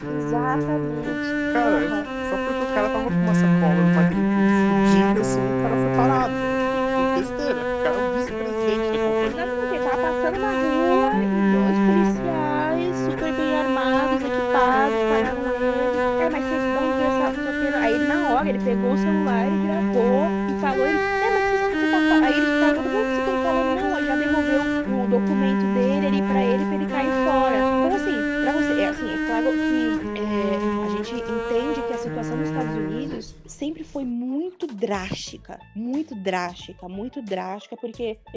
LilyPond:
\new Staff \with { instrumentName = "cello" } { \time 4/4 \tempo 4 = 58 d4 d'4 c'4 f4 | g4 c4 c'4 b4 | a4 b4 c'8. g4 c16~ | c8. c'4 b8 a8 b4 c'16~ |
c'8. d'4 g2~ g16 | g'4 dis'8 d'8 c'4 d'4 | g2 c'4 d'4 | dis'4 gis4 ais4 dis4 | }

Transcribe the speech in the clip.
Exatamente. Cara, só porque o cara tava com uma sacola, uma grife fodida, assim, o cara foi parado, né? Por, por besteira. O cara é o vice-presidente presidente da companhia. Né, Exatamente, né, ele tava passando na rua e dois policiais super bem armados, equipados, pagaram ele. É, mas você, de onde veio essa, sei o que? Aí ele, na hora, ele pegou o celular e gravou e falou, ele, né, mas você, você tá Aí eles ficaram todo bem o que vocês estão falando? Não, aí já devolveu o documento dele ali pra ele, pra ele cair fora. Então, assim, pra você, é assim, é claro que é, a gente entende que a situação nos Estados Unidos sempre foi muito drástica, muito drástica, muito drástica, porque